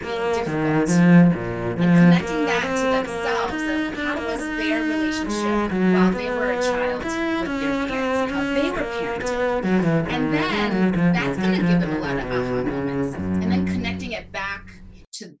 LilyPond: \new Staff \with { instrumentName = "cello" } { \time 4/4 \tempo 4 = 137 ais4 dis4 f4 ais,4 | f4 ais4 c'4 ais4 | dis'4 d'8 ais8 dis'2 | gis4 fis4 b2 |
e'4 cis'4 c'4 cis'4 | ais4 b4 fis8 e8 dis4 | gis8 fis8 f8 cis8 fis8 f8 dis8 cis8 | b,4 cis4 fis,2 | }